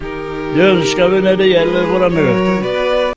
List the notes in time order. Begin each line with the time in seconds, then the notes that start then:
0.00 D#3 D#4 G4 A#4
1.55 G#3 G#4 B4
2.10 F#3 F#4 A#4 C#5
2.61 B3 B4 D5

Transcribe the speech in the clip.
Det önskar vi när det gäller våra möten.